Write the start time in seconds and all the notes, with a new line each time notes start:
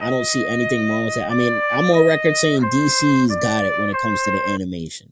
0.00 D#5
1.29 D5
1.93 D#5
2.62 C5
3.29 D5
3.93 C5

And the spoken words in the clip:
I don't see anything wrong with it. I mean, I'm on record saying DC's got it when it comes to the animation.